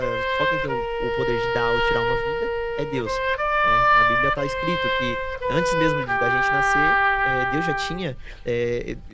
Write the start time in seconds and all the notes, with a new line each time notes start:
0.00 C5
0.68 A#4
3.05 C5
3.37 D5
4.36 C5
5.41 B4
6.06 G4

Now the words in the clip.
só quem tem o, o poder de dar ou tirar uma vida é Deus, né? Na Bíblia está escrito que antes mesmo de, da gente nascer, é, Deus já tinha é,